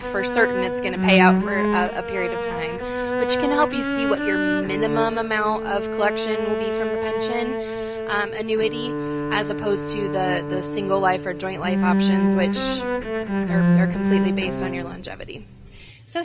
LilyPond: \new Staff \with { instrumentName = "cello" } { \time 4/4 \tempo 4 = 129 b2 fis4 gis4 | ais2 b2 | cis'4 d'4 d4 a4~ | a1~ |
a2~ a8 d4.~ | d1~ | d4 g2 c'8 b8 | a8 g8 f4 g4 c4 | }